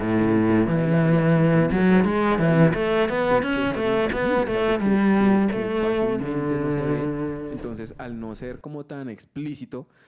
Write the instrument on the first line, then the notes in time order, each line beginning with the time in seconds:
cello
0.00 A2
0.66 E3
1.71 F#3
2.04 G#3
2.38 E3
2.74 A3
3.08 B3
3.42 C#4
3.75 A3
4.12 B3
4.47 A3
4.79 G3
5.51 A3
6.19 D3